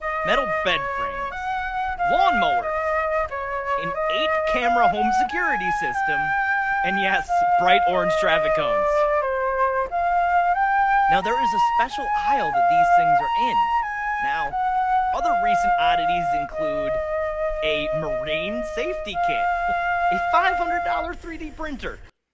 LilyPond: \new Staff \with { instrumentName = "flute" } { \time 4/4 \tempo 4 = 91 dis''4 cis''4 fis''4 f''4 | dis''4 cis''4 dis''4 f''8 fis''8 | gis''4 g''2 f''4 | dis''4 d''4 c''4 f''4 |
g''4 ais''4 gis''4 f''4 | ais''4 gis''4 fis''4 f''4~ | f''4 dis''2.~ | dis''4 f''2. | }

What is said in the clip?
metal bed frames, lawnmowers, an eight camera home security system, and yes, bright orange traffic cones. Now, there is a special aisle that these things are in. Now, other recent oddities include a marine safety kit, a $500 3D printer,